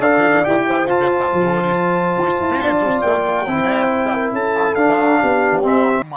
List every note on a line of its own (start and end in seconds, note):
0.00 0.43 D4
0.00 0.43 A4
0.00 0.65 D5
0.00 0.44 F5
0.44 0.86 E4
0.44 0.87 G4
0.44 0.87 G5
0.66 2.61 C5
0.86 1.29 F4
0.86 3.47 F4
0.86 3.01 A5
1.33 2.17 F3
2.17 2.39 F4
2.40 2.61 E4
2.61 2.84 D4
2.61 3.46 D5
2.84 3.03 C4
3.01 3.46 A#3
3.01 4.30 G5
3.46 4.32 C4
3.46 4.77 E4
3.46 4.11 C5
4.13 4.33 A#4
4.32 4.75 C#4
4.32 5.19 A4
4.32 4.74 A5
4.74 5.19 D4
4.74 5.62 D4
4.74 5.61 F5
5.20 5.64 B3
5.20 6.02 G4
5.62 6.02 C4
5.62 6.02 E5